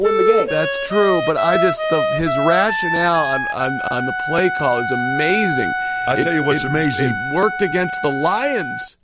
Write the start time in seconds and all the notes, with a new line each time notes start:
0.02 A4
0.46 C#5
0.89 D#5
1.35 E5
1.76 D#5
2.24 E5
2.66 A5
3.11 G#5
3.57 F#5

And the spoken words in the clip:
win the game. That's true, but I just the his rationale on on, on the play call is amazing. I tell you what's it, amazing. It worked against the Lions.